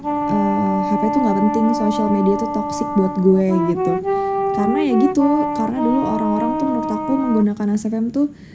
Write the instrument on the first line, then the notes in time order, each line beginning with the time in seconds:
saxophone
0.00 D4
3.45 E4
3.73 F#4
4.00 G4
4.86 F#4
5.14 D4
5.72 D#4